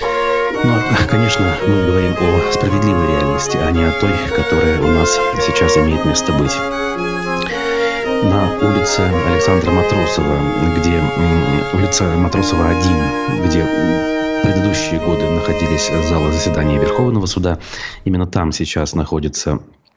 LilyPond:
<<
  \new Staff \with { instrumentName = "violin" } { \time 4/4 \tempo 4 = 112 cis''4 fis''4 f''4 dis''4~ | dis''4 cis''4. dis''8 f''4 | fis''4 f''4 cis''4 dis''4 | f''8 fis''8 gis''4 fis''8 f''8 dis''4 |
f''4 cis''4 dis''4 f''4~ | f''2. gis''4~ | gis''4 g''2. | dis''2. c''4 | }
  \new Staff \with { instrumentName = "viola" } { \time 4/4 ais'4. c''8 cis''2 | c''4 gis'2 cis''4~ | cis''4 c''4 ais'4 gis'4~ | gis'2 ais'4. gis'8~ |
gis'4 ais'4 c''4 cis''4~ | cis''2. ais'4~ | ais'1 | c''2. gis'4 | }
  \new Staff \with { instrumentName = "trombone" } { \time 4/4 f'4 fis'4 gis'4 ais'4 | gis'8 fis'8 f'4. fis'8 gis'4 | ais'4 f'2 dis'4 | cis'4. c'8 cis'4 dis'4 |
cis'8 dis'8 f'8 g'8 gis'2~ | gis'2. f'4~ | f'4 dis'2.~ | dis'1 | }
  \new Staff \with { instrumentName = "tuba" } { \time 4/4 ais4 dis'4 cis'4 fis4 | gis4 cis2 cis'8 c'8 | ais4 a4 ais4 c'4 | cis'4 f4 ais4 c'4 |
cis'4 ais4 gis8 fis8 f8 dis8 | cis2 cis'4 d'4~ | d'4 dis'2 dis4 | gis1 | }
>>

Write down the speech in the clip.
Но, конечно, мы говорим о справедливой реальности, а не о той, которая у нас сейчас имеет место быть. На улице Александра Матросова, где улица Матросова 1, где предыдущие годы находились залы заседаний Верховного суда, именно там сейчас находится